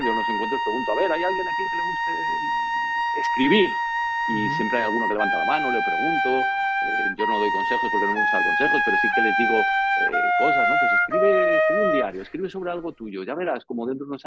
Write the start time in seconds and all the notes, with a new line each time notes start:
0.00 A#5
5.18 G5
7.18 A#5
8.15 G#5
9.12 G5
10.11 F5
11.10 D#5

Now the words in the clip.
Yo en los encuentros pregunto, a ver, ¿hay alguien aquí que le guste escribir? y uh -huh. siempre hay alguno que levanta la mano, le pregunto, eh, yo no doy consejos porque no me gusta dar consejos, pero sí que les digo eh, cosas, ¿no? Pues escribe, escribe un diario, escribe sobre algo tuyo, ya verás, como dentro de unos